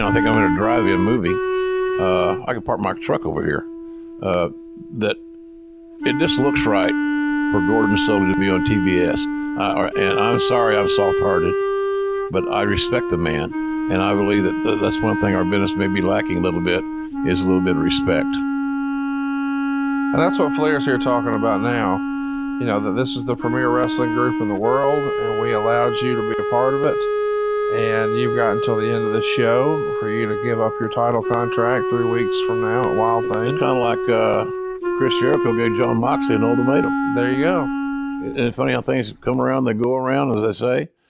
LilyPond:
\new Staff \with { instrumentName = "clarinet" } { \time 4/4 \tempo 4 = 50 d'8 e'8 fis'4 e'2~ | e'4 d'2.~ | d'16 g'2 f'4 dis'8.~ | dis'2~ dis'16 cis'4.~ cis'16~ |
cis'2.~ cis'8 dis'8~ | dis'8 gis'2.~ gis'8~ | gis'2 fis'2~ | fis'4 f'4 cis'2 | }